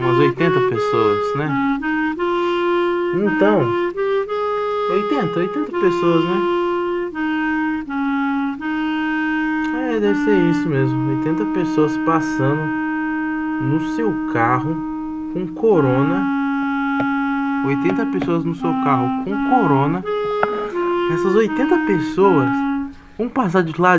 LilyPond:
\new Staff \with { instrumentName = "clarinet" } { \time 4/4 \tempo 4 = 84 f'8 fis'8 gis'4 cis'8 dis'8 f'4~ | f'8 dis'8 f'8 g'8 gis'2 | f'2 dis'4 cis'4 | dis'2 d'4 dis'4~ |
dis'1~ | dis'2 cis'2~ | cis'2 c'4 cis'4 | gis'4 f'4 dis'4 cis'4 | }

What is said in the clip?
umas 80 pessoas, né? Então, 80, 80 pessoas, né? É, deve ser isso mesmo. 80 pessoas passando no seu carro com corona. 80 pessoas no seu carro com corona. Essas 80 pessoas vão passar de lá